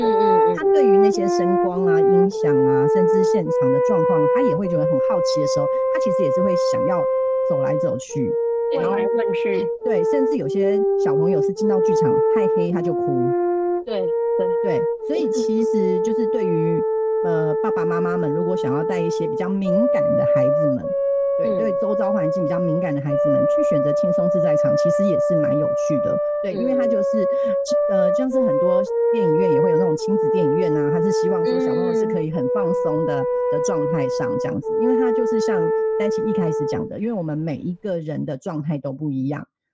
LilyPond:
\new Staff \with { instrumentName = "horn" } { \time 4/4 \tempo 4 = 52 a'8 g'8 f'8 g'8 a'4 b'4 | c''2. ais'4~ | ais'8 a'8 g'4 a'4 f'4 | ais'4 a'2.~ |
a'4 d''4 cis''2 | d''2. cis''4 | d''8 c''8 ais'4 a'2 | b'2 a'2 | }